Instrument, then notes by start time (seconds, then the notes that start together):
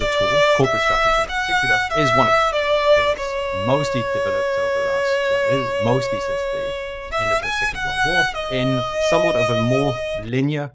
violin
0.00 D5
0.63 E5
1.28 F#5
1.89 E5
2.52 D5
3.17 C#5
7.11 E5
7.42 G#5
7.74 F#5
8.34 D#5